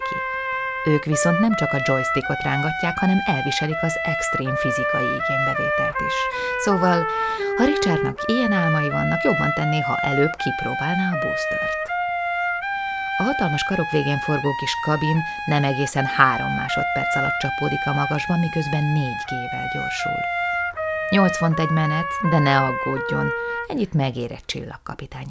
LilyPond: \new Staff \with { instrumentName = "trumpet" } { \time 4/4 \tempo 4 = 81 c''4. d''8 e''4 fis''4 | g''4 e''4 d''4 e''8 d''8 | c''8 b'8 a'4 g'4 d''4 | e''4 f''4 g''4 dis''4 |
f''4 g''4. gis''4 ais''8~ | ais''8 gis''4 g''4 f''4 g''8~ | g''8 gis''4. fis''4 f''4 | dis''4 cis''4 c''4 ais'4 | }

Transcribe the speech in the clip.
ki. Ők viszont nem csak a joystickot rángatják, hanem elviselik az extrém fizikai igénybevételt is. Szóval, ha Richardnak ilyen álmai vannak, jobban tenné, ha előbb kipróbálná a boostert. A hatalmas karok végén forgó kis kabin nem egészen három másodperc alatt csapódik a magasban, miközben négy gével gyorsul. Nyolc font egy menet, de ne aggódjon, ennyit megér egy csillagkapitány